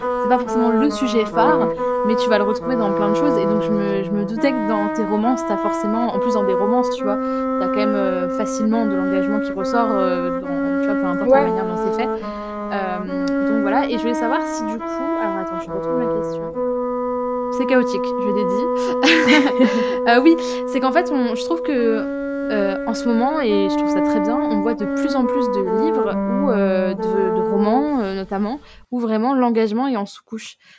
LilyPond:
\new Staff \with { instrumentName = "bassoon" } { \time 4/4 \tempo 4 = 69 b8 a8 gis8 e8 b4 e4~ | e4 dis'4 e'4 b4 | c'2 cis'4 c'4 | cis'4 a4 gis4 cis'4 |
dis'4 e'4 e4 b4~ | b1~ | b4 cis'2 d'4~ | d'8 cis'8 b8 a8 g4 a4 | }